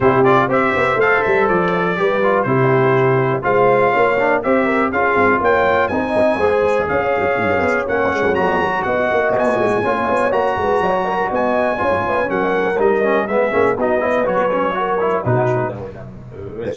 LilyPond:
<<
  \new Staff \with { instrumentName = "trumpet" } { \time 4/4 \tempo 4 = 122 c''8 d''8 e''4 f''8 e''8 d''4~ | d''4 c''2 f''4~ | f''4 e''4 f''4 g''4 | gis''2 f''2 |
fis''4 ais''4 fis''4 gis''4~ | gis''4 ais''2 gis''4~ | gis''4 fis''4 dis''4 e''4 | dis''4 cis''2 b'4 | }
  \new Staff \with { instrumentName = "horn" } { \time 4/4 g'4 c''2. | b'4 g'2 c''4 | cis''4 c''8 ais'8 gis'4 cis''4 | dis''4 c''4 cis''2~ |
cis''2 dis''2 | cis''4. b'8 cis''8 ais'8 dis''4 | cis''8 b'8 ais'2 gis'4 | fis'8 b'4. ais'4 fis'4 | }
  \new Staff \with { instrumentName = "trombone" } { \time 4/4 e'8 f'8 g'4 a'2 | g'8 f'8 e'2 f'4~ | f'8 d'8 g'4 f'2 | dis'4 gis'2. |
cis'4 fis'2. | f'4 fis'2. | f'4 cis'4 dis'8 cis'8 b8 cis'8 | dis'8 e'8 fis'8 cis'8 fis'8 e'8 dis'4 | }
  \new Staff \with { instrumentName = "tuba" } { \time 4/4 c4 c'8 b8 a8 g8 f4 | g4 c2 gis4 | ais4 c'4 cis'8 c'8 ais4 | c'4 gis4 cis'4. b8 |
ais8 gis8 fis4 b8 ais8 b8 gis8 | cis'8 b8 ais8 gis8 fis4 b4 | cis'4 fis4 g4 gis8 ais8 | b4 fis2 b,4 | }
>>